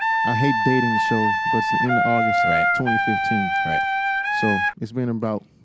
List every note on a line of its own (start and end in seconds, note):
0.00 1.87 A5
1.88 2.82 F5
2.85 4.23 G5
4.23 4.70 G#5